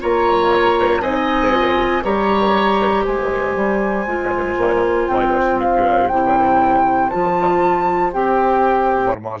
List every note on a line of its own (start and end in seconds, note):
0.00 1.00 A#3
0.00 1.02 F4
0.00 1.01 C#5
0.00 1.01 A#5
1.00 2.02 C4
1.00 1.50 D#4
1.00 2.03 D#5
1.00 2.03 G#5
1.50 2.01 F4
2.02 3.05 G3
2.02 4.06 G4
2.02 3.04 C#5
2.02 3.05 A#5
3.04 3.56 G#3
3.04 9.14 C5
3.04 5.08 G#5
3.56 4.06 G3
4.06 4.57 G#3
4.06 6.10 F4
4.57 5.08 A#3
5.08 6.09 C4
5.08 5.58 G5
5.59 6.07 F5
6.07 7.12 C3
6.07 7.11 E4
6.07 7.09 G5
7.09 8.13 F3
7.09 8.12 F4
7.09 8.11 A5
8.12 9.14 C4
8.12 9.14 G4
8.12 9.14 G5